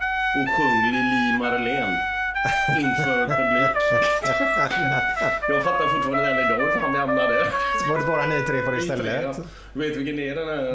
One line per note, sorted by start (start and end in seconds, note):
0.00 0.46 F#5
0.46 0.92 A5
0.92 1.39 G#5
1.42 2.34 F#5
2.34 2.81 G5
2.82 3.29 F#5
3.29 3.74 E5
3.74 4.21 D5
4.22 4.69 E5
4.70 5.16 F#5
5.16 5.39 E5
5.41 5.63 D5
5.63 6.10 C#5
6.12 6.58 E5
6.58 6.80 D5
6.80 7.04 C#5
7.07 7.51 D5
7.51 7.95 C#5
7.95 8.89 B4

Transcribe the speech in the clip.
Och sjöng Lili Marlene. Inför publik. Jag fattar fortfarande än idag hur fan vi hamnade. Var det bara ni tre på det Vi stället? ja. Vet du vilken är den här?